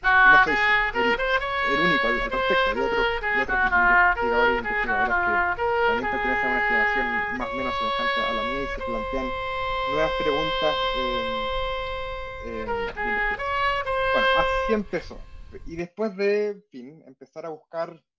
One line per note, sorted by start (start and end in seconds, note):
0.03 0.46 F#4
0.46 0.92 G#4
0.94 1.17 A#4
1.18 1.40 C5
1.40 2.30 C#5
2.30 2.75 C5
2.75 3.21 A#4
3.21 3.44 G#4
3.48 3.69 F#4
3.69 4.15 F4
4.15 4.62 A#4
4.64 4.86 G#4
4.86 5.09 F#4
5.09 5.55 F4
5.57 6.02 A#4
6.02 7.40 G#4
7.40 8.78 C#5
8.79 12.66 C5
12.66 12.90 A#4
12.96 13.38 G#4
13.38 13.84 C#5
13.85 14.77 C5